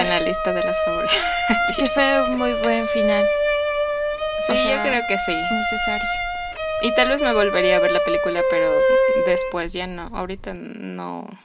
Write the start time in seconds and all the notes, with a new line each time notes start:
0.00 D#5
1.19 F5
1.74 D#5
2.37 D5
4.17 D#5
4.75 F5
6.56 D#5
7.18 D5
8.35 C5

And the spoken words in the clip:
en la lista de las favoritas. Que fue muy buen final, Sí, o sea, yo creo que sí. necesario. Y tal vez me volvería a ver la película, pero después ya no. Ahorita no,